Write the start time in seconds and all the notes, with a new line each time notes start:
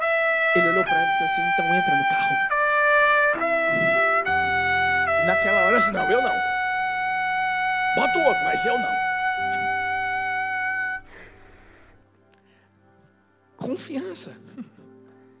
0.00 E5
0.86 G5
2.50 D5
3.40 E5
4.25 F#5
5.06 E5
5.96 F#5